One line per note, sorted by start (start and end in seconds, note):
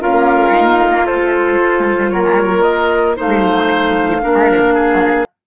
0.00 0.51 C#4
0.00 3.16 F4
0.00 1.05 A#4
0.00 1.06 F5
0.51 1.04 D#4
1.05 2.12 F4
1.05 2.10 A4
1.05 2.10 C5
2.10 3.18 A#3
2.10 3.16 A#4
2.10 2.62 C#5
2.62 3.14 D#5
3.16 4.24 A3
3.16 4.21 D#4
3.16 4.21 C5
3.16 5.25 F5
4.21 5.25 A#3
4.21 5.25 D4
4.21 4.74 A#4
4.74 5.25 G#4